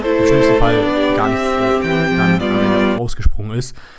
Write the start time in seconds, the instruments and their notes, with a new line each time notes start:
0.00 cello A3, viola E4, violin A4 C5
0.60 cello B3, viola D4, violin D5
0.94 violin G4
1.21 cello C4, viola C4, violin E5
1.81 cello E3, violin G5
2.11 cello F3
2.39 cello G3, viola B3, violin F4 D5